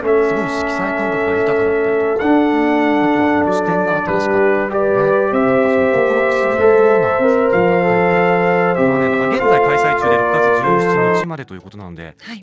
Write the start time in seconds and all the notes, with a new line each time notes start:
0.00 A3 C#4 A4
0.06 E5
2.18 D4 F#5
3.45 F#3 D5
4.07 G3 G4 B4
4.69 G4 B4 D5
5.31 C4 C5 E5
5.92 A#3
6.57 A3 A4
7.18 C4 A#4
7.51 F3 F5
7.83 A4
8.74 C4 G4 E5
9.38 A3 F4 F5
10.01 A#3 A#4 D5
10.63 F3 A4 C5
10.95 D#4